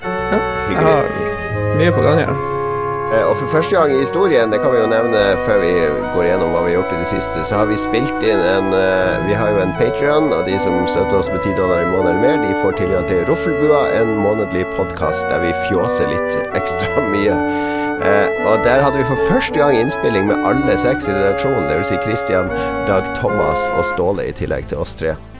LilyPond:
<<
  \new Staff \with { instrumentName = "trumpet" } { \time 4/4 \tempo 4 = 80 fis''4 dis''2 cis''4~ | cis''2 dis''2 | fis''2. gis''4~ | gis''4 fis''2 e''4 |
fis''4 e''2. | fis''4 d''4 e''4 fis''4 | e''4 a''4 gis''4 fis''4 | f''2 fis''4 f''4 | }
  \new Staff \with { instrumentName = "horn" } { \time 4/4 cis''2 c''4 gis'4~ | gis'4 ais'4 b'2~ | b'1~ | b'4 cis''4 b'4. a'8~ |
a'1 | cis''4 b'4 a'2~ | a'2.~ a'8 b'8 | cis''2. c''4 | }
  \new Staff \with { instrumentName = "trombone" } { \time 4/4 a'4 gis'4. fis'8 f'4~ | f'4 fis'2. | dis'4 e'4 fis'4 e'4~ | e'2 d'4 e'4 |
d'4 cis'2. | fis'4. g'8 fis'8 e'8 d'4 | cis'8 d'8 e'8 cis'8 d'8 e'8 fis'4 | gis'2 cis'4 f'4 | }
  \new Staff \with { instrumentName = "tuba" } { \time 4/4 fis4 gis4 gis,4 cis4~ | cis4 fis4 b2~ | b4 cis'4 dis'4 e'4 | e4 a4 b4 cis'4 |
d'4 a2. | ais4 b4 cis'4 d'4 | a8 b8 cis'8 a8 b8 cis'8 d'4 | cis'2 ais4 gis4 | }
>>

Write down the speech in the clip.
Ja. Jeg har mye på gang her. Eh, og for første gang i historien, det kan vi jo nevne før vi går gjennom hva vi har gjort i det siste, så har vi spilt inn en Vi har jo en Patrion, og de som støtter oss med 10 dollar i måneden eller mer, de får tilgang til Roffelbua, en månedlig podkast der vi fjåser litt ekstra mye. Uh, og der hadde vi for første gang innspilling med alle seks i redaksjonen, dvs. Si Christian, Dag Thomas og Ståle i tillegg til oss tre.